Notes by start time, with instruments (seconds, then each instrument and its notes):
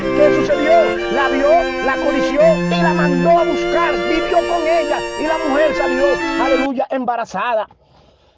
0.00 cello C3, viola E4, violin G4 C5
0.50 cello A3, viola F4, violin C5 F5
0.96 cello A#3, violin D5 G5
1.43 cello C4, violin C5
1.93 viola E4
2.38 cello F3, viola F4, violin A5
3.34 cello A#3, violin D5 F5
4.29 violin A#5
5.24 cello E4, viola G4, violin C5
5.74 cello F4, viola F4, violin A5
5.97 violin D5
6.20 cello C#4, viola E4, violin E5
6.43 violin G5